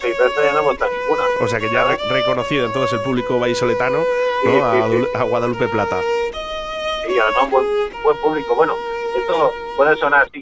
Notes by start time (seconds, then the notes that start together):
0.00 C#5
0.79 B4
1.59 C#5
1.97 D5
2.38 C#5
3.16 B4
5.53 A#4
6.33 D#5
7.08 C#5
7.51 G#4
7.92 A#4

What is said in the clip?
seis veces, no hemos estado ninguna. O sea que ya reconocido entonces el público vallisoletano ¿no? a, a Guadalupe Plata. Sí, además buen buen público. Bueno, esto puede sonar así